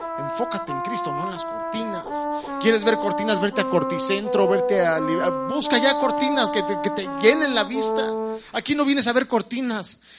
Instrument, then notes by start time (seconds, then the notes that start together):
trombone
0.00 E4
0.67 F4
1.34 E4
2.08 D4
2.45 C#4
2.80 D4
3.50 C4
4.21 B3
4.93 C4
5.61 D4
7.02 C#4
7.70 A3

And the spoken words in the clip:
Enfócate en Cristo, no en las cortinas. ¿Quieres ver cortinas? Verte a Corticentro, verte a... Busca ya cortinas que te, llenen la vista. Aquí no vienes a ver cortinas,